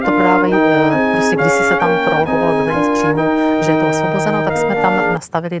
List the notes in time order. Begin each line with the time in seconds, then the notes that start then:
0.00 D4 F4 A#4 F5
0.48 D#4 G5
0.90 C4 G#4 G#5
1.35 C#4 F5
1.79 A#3 A#4 G5
2.25 C4 D#4 G#4 G#5
2.69 D4 F4 A#4
3.16 D#4 G5
3.58 D#3
4.49 A#3 F5
4.74 D4
4.96 G#4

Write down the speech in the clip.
to prodávají, eh, prostě když si se tam prolobovalo do daní z příjmu, že je to osvobozeno, tak jsme tam nastavili